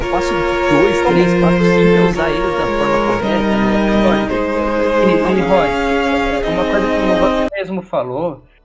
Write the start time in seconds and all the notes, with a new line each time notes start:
0.00 A#3 F4 A#4 C#5
1.05 F3 C5
1.59 A4
2.15 A#3 A#4 C#5
2.66 G#3
3.21 G3 D#4 D#5
4.27 G#3 G#4 C5
5.33 C#4 F5
6.42 C4 D#4 D#5